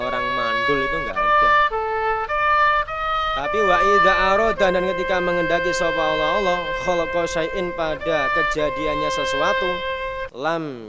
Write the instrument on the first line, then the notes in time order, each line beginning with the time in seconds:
oboe
0.00 C#5
1.15 D5
1.70 A4
2.28 D5
2.86 D#5
3.42 D5
4.56 C5
7.99 D5
8.57 C5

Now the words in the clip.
orang mandul itu enggak ada. Tapi wa idza arada dan ketika mengendaki sapa Allah Allah khalaqa syai'in pada kejadiannya sesuatu lam